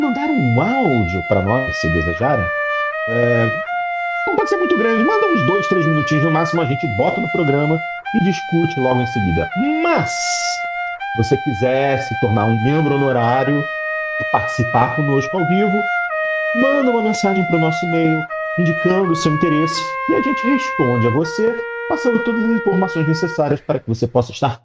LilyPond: \new Staff \with { instrumentName = "trumpet" } { \time 4/4 \tempo 4 = 82 f''2 dis''4 d''4 | dis''4 f''4 d''2~ | d''4 f''2 g''4~ | g''4 f''2 g''4~ |
g''2 dis''2~ | dis''4 f''4 dis''4 f''4~ | f''4 dis''4 cis''4 c''4~ | c''4 ais'2. | }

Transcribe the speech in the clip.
mandar um áudio para nós, se desejarem. É, não pode ser muito grande, manda uns dois, três minutinhos no máximo, a gente bota no programa e discute logo em seguida. Mas, se você quiser se tornar um membro honorário e participar conosco ao vivo, manda uma mensagem para o nosso e-mail indicando o seu interesse e a gente responde a você, passando todas as informações necessárias para que você possa estar